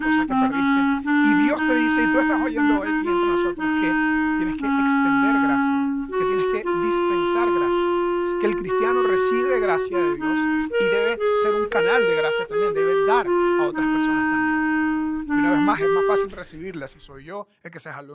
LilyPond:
\new Staff \with { instrumentName = "clarinet" } { \time 4/4 \tempo 4 = 118 dis'8 c'8 cis'4 d'4 dis'4~ | dis'4 d'8 dis'8 f'4 dis'4~ | dis'4 cis'2. | fis'4 f'2.~ |
f'4 fis'2~ fis'8 f'8 | dis'4 ais'4 gis'4 ais'4~ | ais'8 gis'8 g'4 f'4 dis'4~ | dis'2 d'4 g'4 | }